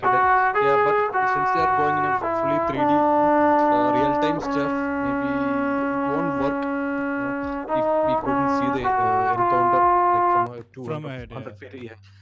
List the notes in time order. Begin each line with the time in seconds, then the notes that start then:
0.03 F#4
0.54 G#4
1.13 F#4
2.21 E4
2.75 D4
4.42 C#4
7.68 D#4
8.25 C#4
8.83 F#4
9.37 F4